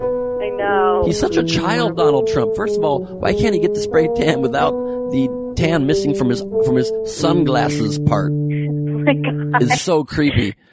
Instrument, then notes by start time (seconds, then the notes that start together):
tuba
0.00 B3
0.67 G#3
1.30 E3
1.97 A3
2.60 G#3
2.91 F#3
3.25 G#3
3.91 A#3
4.58 B3
5.59 F#3
5.87 G3
6.51 A3
7.19 D3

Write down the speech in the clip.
I know. He's such a child, Donald Trump. First of all, why can't he get the spray tan without the tan missing from his from his sunglasses part? oh my God. It's so creepy.